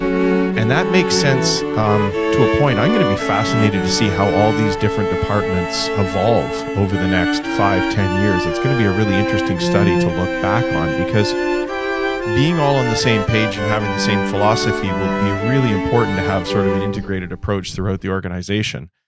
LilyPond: <<
  \new Staff \with { instrumentName = "violin" } { \time 4/4 \tempo 4 = 113 fis'4 a'2~ a'8 b'8 | cis''4 d''4 e''4 fis''4~ | fis''4 e''2.~ | e''4 fis''4 g''4 a''4 |
g''2 a''4 g''4~ | g''4 a''4 g''4 a''4~ | a''4 g''8 fis''8 g''4 fis''4 | e''2 fis''4 b'4 | }
  \new Staff \with { instrumentName = "violin" } { \time 4/4 cis'4 fis'2~ fis'8 gis'8 | a'4 fis'4 a'2~ | a'1~ | a'2 ais'4 d''4~ |
d''4 c''2.~ | c''1 | f''8 e''8 d''8 c''8 b'4 fis'4 | b'4 a'2 g'4 | }
  \new Staff \with { instrumentName = "viola" } { \time 4/4 a4 cis'2 d'4 | e'4 d'4 cis'4 d'4~ | d'4 cis'2.~ | cis'4 d'4 e'4 f'4~ |
f'4 e'4 f'4 e'4~ | e'4 f'4 g'4 f'8 g'8 | a'4 d'2.~ | d'4 cis'4 d'2 | }
  \new Staff \with { instrumentName = "cello" } { \time 4/4 fis4. g8 fis8 e8 d4 | a4 b4 a8 g8 fis8 e8 | d4 a2.~ | a4 d'4 cis'4 d'4 |
ais4 c'4 f4 c'4~ | c'4 d'4 e'4 f'8 e'8 | d'8 c'8 b8 a8 g4 a4 | g4 a4 d4 g4 | }
>>